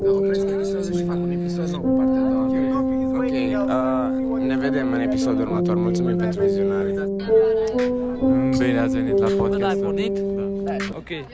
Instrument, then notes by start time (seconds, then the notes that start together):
tuba
0.00 G3
0.89 F3
1.83 C4
5.48 F3
6.35 G3
7.27 A3
7.73 B3
8.20 C4
9.07 G3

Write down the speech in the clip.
că opresc episodul și fac un episod nou cu partea a doua. Ok, uh, ne vedem în episodul următor. Mulțumim pentru vizionare. Mm, Bine ați venit la Bă, da, ai podcastul. pornit? Da. Ok.